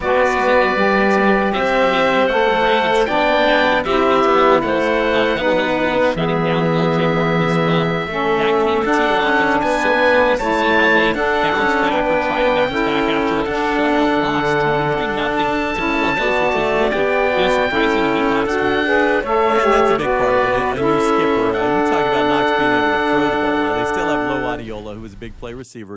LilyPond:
<<
  \new Staff \with { instrumentName = "oboe" } { \time 4/4 \tempo 4 = 78 d''2 e''4 fis''4 | g''4 e''4 fis''2 | e''2.~ e''8 fis''8~ | fis''8 gis''4 a''4 fis''4 g''8~ |
g''4. fis''2~ fis''8 | a''2 g''2 | fis''4 e''4 d''4 e''4 | fis''1 | }
  \new Staff \with { instrumentName = "clarinet" } { \time 4/4 b'2 c''2 | d''4 g'4 c''4 b'4 | gis'2~ gis'8 a'4.~ | a'8 b'4 cis''4 a'4 b'8~ |
b'8 a'2.~ a'8~ | a'4 d''2 a'4~ | a'8 b'8 cis''4 b'4 a'4~ | a'1 | }
  \new Staff \with { instrumentName = "saxophone" } { \time 4/4 fis'4 g'2 a'4 | d'4 e'2 dis'4 | b2~ b8 cis'4 d'8~ | d'4. e'4 d'4.~ |
d'8 e'4 d'2~ d'8~ | d'8 e'8 fis'4 g'8 fis'8 e'4 | fis'8 gis'8 a'8 g'8 fis'4 e'4 | d'1 | }
  \new Staff \with { instrumentName = "cello" } { \time 4/4 b4 g4 c'4 a4 | b4 c'8 b8 a4 b4 | e2~ e8 a4 d'8 | cis'8 b4 a4 d'8 cis'8 b8~ |
b8 cis'4 d'4 d4 d'8~ | d'8 cis'8 b8 a8 b4 cis'4 | d'4 a4 b4 cis'4 | d'1 | }
>>